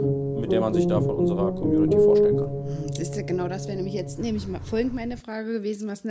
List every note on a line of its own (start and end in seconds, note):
0.00 0.47 C#3
0.47 0.71 F#3
0.72 0.95 F3
0.96 1.17 C#3
1.17 1.39 F3
1.39 1.62 F#3
1.63 1.86 D#3
1.89 2.31 G#3
2.31 4.17 C#3